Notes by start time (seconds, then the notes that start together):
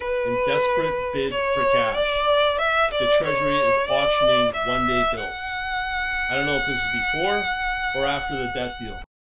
0.00 B4
1.30 C#5
1.94 D5
2.58 E5
2.91 D5
3.24 C#5
3.87 D5
4.53 E5
5.16 F#5